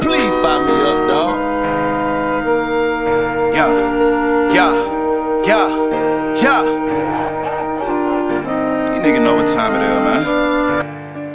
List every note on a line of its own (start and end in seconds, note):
0.00 0.64 B3
0.00 3.63 D#4
0.00 1.22 F#4
0.00 1.20 D#5
0.65 1.24 A#3
1.23 2.44 G#3
1.23 2.43 B4
1.23 4.84 F5
2.44 4.84 A#3
2.44 8.44 A#4
3.63 4.83 D4
4.84 7.24 D#3
4.84 7.83 D#4
4.84 9.63 G5
7.24 7.84 D#4
7.83 8.42 D4
7.83 8.43 F4
8.42 9.02 C4
8.42 9.00 D#4
8.42 10.24 D#5
9.00 9.61 A#3
9.00 9.60 D4
9.61 10.21 A3
9.61 10.24 C4
9.61 10.82 F5
10.22 10.82 B3
10.22 10.82 D4
10.22 10.82 D5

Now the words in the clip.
please fire me up, dog. Yeah, yeah, yeah, yeah. These niggas know what time it is, man.